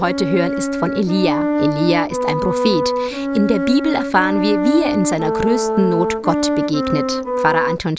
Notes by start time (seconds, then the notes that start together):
0.00 C#4
1.06 D4
2.09 B3
3.10 C#4
4.14 D4
5.17 A3
6.22 D4
6.72 C4
7.24 B3